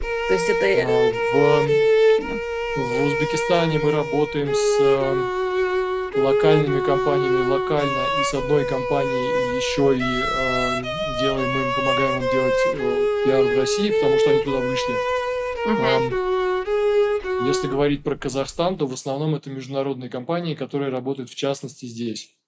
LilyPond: \new Staff \with { instrumentName = "violin" } { \time 4/4 \tempo 4 = 108 ais'4. a'8 ais'4 a'4 | ais'1 | gis'4 fis'2 gis'4 | fis'2 cis''4 b'4~ |
b'2 e''4. dis''8~ | dis''8 cis''4. c''4 gis'4~ | gis'4 a'4 b'2 | ais'4 fis'4 gis'4 fis'4 | }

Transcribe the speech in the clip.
То есть это... Э, а, в, в Узбекистане мы работаем с э, локальными компаниями локально и с одной компанией еще и э, делаем им, помогаем им делать э, пиар в России, потому что они туда вышли. Uh-huh. Если говорить про Казахстан, то в основном это международные компании, которые работают в частности здесь.